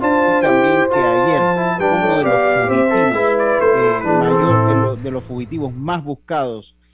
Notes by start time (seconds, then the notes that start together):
0.00 D4 F4 C5 A5
0.42 E4 G4 G5
0.90 F4 A5
1.37 F3
1.56 E4
1.76 G3 D4 B4 G5
2.01 A3 C#5
2.21 B3 G4 D5 F5
2.66 C4 C5 E5
2.90 A4
3.12 G#3 E4 B4
3.38 D5
3.60 A3 C5
3.79 A4
4.00 E3 D4 G#4 B4
4.23 C4 A4
4.47 A2 E4